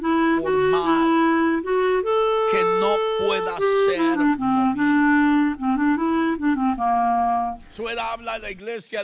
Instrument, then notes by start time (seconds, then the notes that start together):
clarinet
0.00 E4
0.42 F#4
0.82 E4
1.63 F#4
2.02 A4
3.57 G4
3.95 E4
4.15 D4
4.37 C4
4.74 D4
5.58 C4
5.76 D4
5.96 E4
6.38 D4
6.55 C4
6.76 A#3